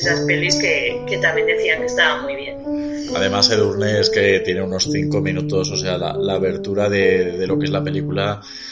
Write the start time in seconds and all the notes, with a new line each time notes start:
0.02 D3
0.45 D4
0.66 C#4
0.88 B3
1.31 A3
1.76 B3
2.20 C#4
2.64 D4
3.09 B3
3.52 A3
3.73 G3
3.93 A3
4.84 D3
5.69 F#3
6.13 G3
6.99 A3
7.47 D3